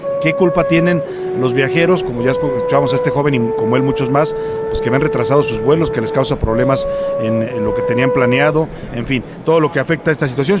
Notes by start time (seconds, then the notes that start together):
0.00 C#5
1.06 F#4
2.14 B4
3.22 A4
6.44 C#5
7.49 B4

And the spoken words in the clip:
¿qué culpa tienen los viajeros, como ya escuchamos a este joven y como él muchos más, pues que ven retrasados sus vuelos, que les causa problemas en lo que tenían planeado, en fin, todo lo que afecta a esta situación.